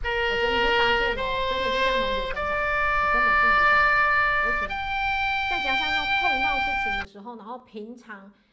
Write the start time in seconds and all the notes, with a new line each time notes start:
0.03 A#4
1.16 C5
2.35 D5
4.69 G5